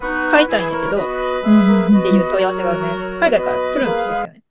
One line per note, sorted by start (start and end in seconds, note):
0.00 0.47 B3
0.00 0.46 D#4
0.00 0.48 F#4
0.00 0.70 B4
0.46 0.96 E3
0.46 0.93 E4
0.46 0.71 G#4
0.70 0.95 A#4
0.70 0.94 C#5
0.94 1.42 B3
0.94 1.42 F#4
0.94 2.37 B4
0.94 1.43 D#5
1.42 1.66 G#3
1.42 1.90 G#4
1.42 1.90 E5
1.66 1.90 A#3
1.91 2.38 B3
1.91 3.80 F#4
1.91 2.38 D#5
2.37 3.33 F#3
2.37 3.33 A#4
2.37 3.33 C#5
3.33 3.81 B3
3.33 4.25 B4
3.33 3.82 D#5
3.80 4.05 A#3
3.80 4.25 G#4
3.80 4.25 F5
4.05 4.25 G#3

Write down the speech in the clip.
買いたいんやけど、うんっていう問い合わせがね、海外から来るんですよね。